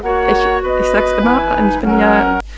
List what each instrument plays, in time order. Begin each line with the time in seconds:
0.00 bassoon A#3, clarinet F#4, oboe C#5, flute F#5
0.62 bassoon B3, oboe B4, flute D#5
1.21 bassoon E3, clarinet E4, flute G#5
1.52 clarinet D#4
1.81 bassoon F#3, clarinet C#4, flute F#5
1.87 oboe A#4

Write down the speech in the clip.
ich, ich sag's immer, ich bin ja